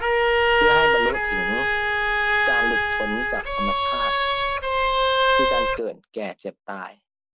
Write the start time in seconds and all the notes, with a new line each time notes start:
0.00 A#4
1.12 G#4
3.45 C#5
4.62 C5